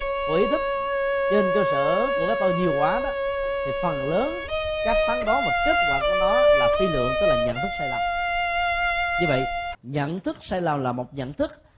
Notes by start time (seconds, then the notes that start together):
0.00 C#5
4.48 D#5
5.26 F5
6.00 D5
6.74 D#5
7.54 F5